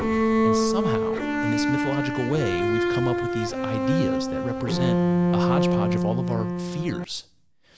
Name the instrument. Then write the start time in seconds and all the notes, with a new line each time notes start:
double bass
0.00 A3
1.19 D4
2.32 F4
3.49 C4
4.69 F3